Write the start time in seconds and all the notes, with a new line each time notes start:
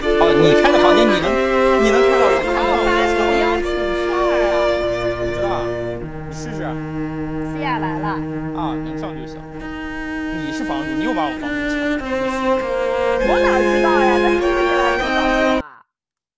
0.00 D4 F4 A4 D5
0.63 B4
1.20 C4 G4 C5 E5
1.81 A#3
2.41 A3 F4 F5
3.60 A#3 A#4 D5
4.81 A#2
6.00 D#3 D#4 G5
9.60 D#4
11.40 D4
11.99 C4 C5
12.60 A#3
13.20 G#3 F4 G#5
14.39 A#3 C#5 G5
15.00 C4 D#4 D#5